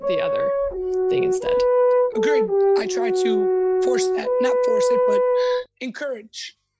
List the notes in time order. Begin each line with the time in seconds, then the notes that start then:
0.00 C#5
0.71 F#4
1.40 B4
2.12 A4
2.48 G4
2.82 F#4
4.23 B4